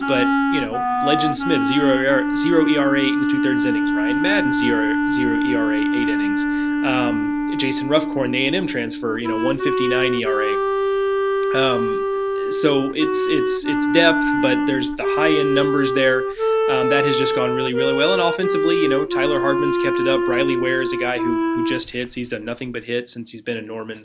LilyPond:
\new Staff \with { instrumentName = "clarinet" } { \time 4/4 \tempo 4 = 88 cis'4 b4 cis'4 d'4~ | d'1~ | d'1~ | d'4. e'8 fis'4 g'4~ |
g'2. fis'4 | d'2 g'2 | a'2 ais'4 g'4 | f'2. e'4 | }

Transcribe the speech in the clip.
But you know, Legend Smith zero zero ERA in the two thirds innings. Ryan Madden zero zero ERA eight innings. Um, Jason Ruffcorn, the A and M transfer, you know, one fifty nine ERA. Um, so it's it's it's depth, but there's the high end numbers there. Um, that has just gone really, really well. And offensively, you know, Tyler Hardman's kept it up. Riley Ware is a guy who who just hits. He's done nothing but hit since he's been in Norman.